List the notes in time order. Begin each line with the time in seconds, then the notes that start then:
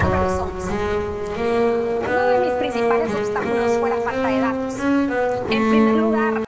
0.00 F#3
0.69 G#3
1.36 A#3
2.05 B3
2.72 A#3
3.07 G#3
3.44 A#3
4.09 C4
4.78 C#4
5.09 B3
5.48 A3